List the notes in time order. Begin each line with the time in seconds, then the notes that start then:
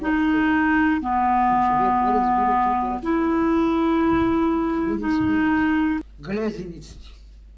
0.00 D#4
1.00 B3
3.02 E4
4.99 D#4